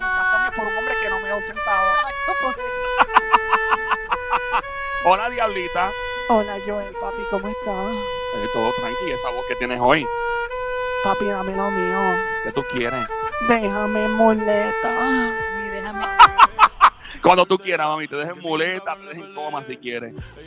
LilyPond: \new Staff \with { instrumentName = "oboe" } { \time 4/4 \tempo 4 = 117 fis'4 a'2 d''4 | cis''4 b'4 a'2 | b'4 cis''4 b'2~ | b'4. ais'4 b'4.~ |
b'2.~ b'8 ais'8~ | ais'8 b'2 a'4.~ | a'8 b'8 e''8 a'8 d''8 b'4. | a'2. g'4 | }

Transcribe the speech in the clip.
En el caso mío, por un hombre que no me da un centavo. Exacto, por eso. Hola, diablita. Hola, Joel, papi, ¿cómo estás? Eh, todo tranqui, esa voz que tienes hoy. Papi, dame lo mío. ¿Qué tú quieres? Déjame muleta. Y déjame. Cuando tú quieras, mami, te dejen muleta, te dejen coma si quieres.